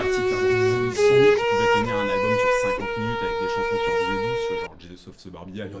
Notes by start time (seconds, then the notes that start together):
0.00 F#4
0.96 G#4
1.37 A#4
1.85 B4
2.80 A#4